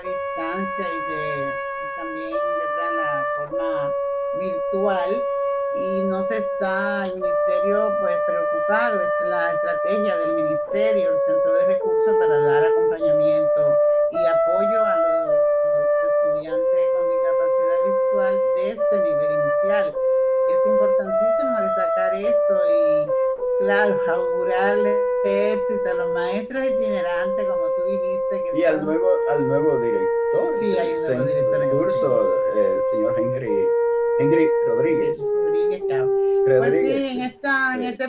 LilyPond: \new Staff \with { instrumentName = "horn" } { \time 4/4 \tempo 4 = 52 cis''2 d''4 cis''4~ | cis''2~ cis''16 d''4.~ d''16~ | d''4~ d''16 cis''4 a'4 d''8.~ | d''16 e''4 d''4 c''4.~ c''16~ |
c''16 d''4 c''4 e''4 d''8. | c''16 b'2~ b'8. c''4~ | c''4 ais'2 c''4~ | c''4 ais'4. gis'8 g'4 | }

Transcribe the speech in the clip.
distancia y, de, y también, ¿verdad?, la forma virtual. Y no se está el ministerio pues preocupado, es la estrategia del ministerio, el centro de recursos para dar acompañamiento y apoyo a los estudiantes con discapacidad visual de este nivel inicial. Es importantísimo destacar esto y, claro, augurarle éxito a los maestros itinerantes, como tú dijiste. Que y al, nuevo, al nuevo director. Sí, hay un nuevo director. En el curso, el señor Henry, Henry Rodríguez. Rodríguez, claro. Pues sí, en, esta, en este